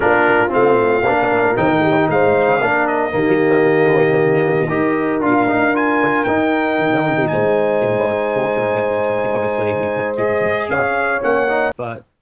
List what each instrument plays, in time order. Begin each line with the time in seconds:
0.00 tuba A#3, trombone D4, horn F4, trumpet A#4
0.48 tuba A3, trombone C4, trumpet F5
1.01 tuba A#3, trombone D4, horn A#4
1.55 tuba D#3, trombone D#4, trumpet G5
1.82 horn G4
2.09 tuba G#3, horn C5, trumpet F5
2.60 tuba A#3, trombone D4, horn A#4
2.87 trumpet D#5
3.10 tuba D#3, trombone A#3, horn G4
4.68 tuba D#4, trombone G4, horn A#4
5.20 tuba D4, trombone F4, trumpet F5
5.48 trombone D#4
5.74 trombone F4, trumpet G#5
6.24 tuba D#4, trombone D#4, trumpet G5
6.78 tuba D#3
7.27 tuba G#3, horn C5, trumpet G#5
10.16 trombone G#4, trumpet D#5
10.68 tuba C#4, horn C#5, trumpet F5
11.21 tuba A#3, trombone C#4, trumpet F#5
11.47 trombone D#4